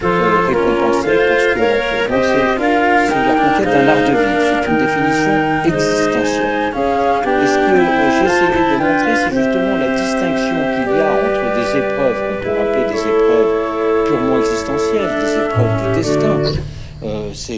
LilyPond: <<
  \new Staff \with { instrumentName = "flute" } { \time 4/4 \tempo 4 = 116 c''4 ais'4 f''2 | dis''4 f''4 g''4 f''4~ | f''4 g''2 dis''4 | gis''4 f''4 g''2 |
a''4 g''8 f''8 e''2~ | e''4 d''2. | e''4 cis''2.~ | cis''4 e''2 d''4 | }
  \new Staff \with { instrumentName = "clarinet" } { \time 4/4 a'4 f'4 c''4 cis''4 | c''4 ais'2 c''4 | ais'2. c''4~ | c''4 gis'4 g'4 c''4~ |
c''4 b'4 c''2~ | c''4 b'2.~ | b'4 a'2.~ | a'2~ a'8 g'8 fis'4 | }
  \new Staff \with { instrumentName = "cello" } { \time 4/4 f'4 cis'4 f'4 ais'4 | g'4 f'4 dis'8 d'8 dis'4 | d'4 dis'2.~ | dis'4 cis'4 d'4 e'4 |
f'8 e'8 f'4 g'2~ | g'1 | e'1~ | e'4 d'4 cis'4 a4 | }
  \new Staff \with { instrumentName = "tuba" } { \time 4/4 f4 ais4 a4 ais4 | c'4 d'4 dis'4 gis4 | ais4 dis2 gis4~ | gis4 cis'4 b4 c'4 |
f'8 e'8 d'4 c'2~ | c'4 g2. | gis4 a2.~ | a2 a,4 d4 | }
>>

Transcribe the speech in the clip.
euh, récompensé pour ce que l'on fait. Donc c'est c'est la conquête d'un art de vivre. C'est une définition existentielle. Et ce que euh, j'ai essayé de montrer, c'est justement la distinction qu'il y a entre des épreuves qu'on pourrait appeler des épreuves purement existentielles, des épreuves du destin, euh, c'est